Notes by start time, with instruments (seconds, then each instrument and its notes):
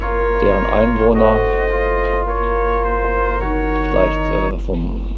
0.00 tuba A#3, trombone F4, horn A#4, trumpet C#5
1.13 tuba A3, trombone F#4, horn C5, trumpet D#5
1.70 trombone F4
2.25 tuba A#3, horn A#4, trumpet C#5
2.84 trumpet C5
3.40 tuba D#3, trombone F#4, trumpet C#5
3.97 trombone D#4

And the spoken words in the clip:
deren Einwohner vielleicht äh, von